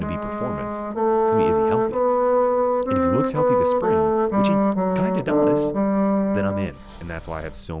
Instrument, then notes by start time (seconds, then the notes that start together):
bassoon
0.00 G#3
0.94 A3
1.90 B3
2.84 C4
3.33 B3
3.81 A3
4.30 G3
4.74 F#3
5.26 D3
5.73 G3